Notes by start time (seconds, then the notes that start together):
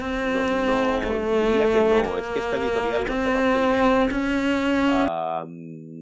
0.00 C4
1.03 A3
2.04 A#3
3.07 C4
4.10 C#4